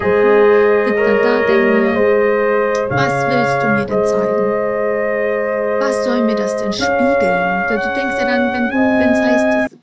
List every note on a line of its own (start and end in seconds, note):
0.00 1.43 G#3
0.00 0.95 G#4
0.00 0.98 C5
0.00 2.89 D#5
0.96 1.91 A#4
0.96 1.94 C#5
1.46 1.93 G3
1.91 2.90 G#3
1.91 9.65 G#4
1.91 2.88 C5
2.88 3.87 C#3
2.88 3.85 C#5
2.88 3.86 F5
3.87 6.77 G#3
3.87 6.78 C5
3.87 6.79 D#5
6.78 8.72 C#4
6.78 8.72 C#5
6.78 7.76 F5
7.76 8.70 F#5
8.70 9.67 C4
8.70 9.67 D#5
8.70 9.67 G#5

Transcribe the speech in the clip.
ein Fluch. Sitze dann da, denke mir, was willst du mir denn zeigen? Was soll mir das denn spiegeln? Du denkst ja dann, wenn es heißt,